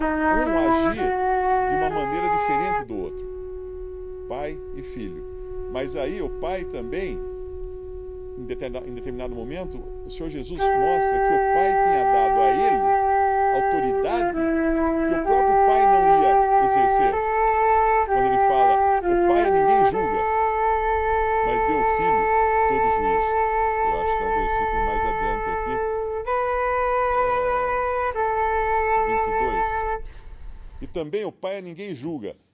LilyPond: \new Staff \with { instrumentName = "flute" } { \time 4/4 \tempo 4 = 64 dis'8 e'8 fis'4 gis'4 fis'4~ | fis'1~ | fis'2.~ fis'16 g'8.~ | g'2. f'16 e'8.~ |
e'16 g'2 a'4 g'8.~ | g'16 f'8 g'8 a'2~ a'8.~ | a'1 | b'2 a'2 | }